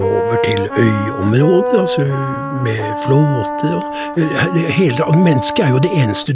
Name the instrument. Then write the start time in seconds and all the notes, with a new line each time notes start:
trombone
0.00 A#3
0.68 C#4
1.39 B3
2.08 C#4
2.79 D4
4.18 C#4
4.88 D4